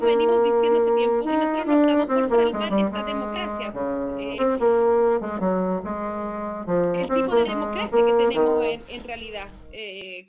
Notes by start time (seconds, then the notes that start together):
0.00 A#3
1.24 D#4
1.66 D4
2.08 C4
2.29 A#3
2.52 G#3
2.69 G3
2.91 G#3
3.73 C#3
4.37 C4
4.59 A#3
5.20 G#3
5.39 F#3
5.84 G#3
6.66 F3
7.08 C4
7.30 A#3
7.46 G#3
7.91 A#3
8.33 D#3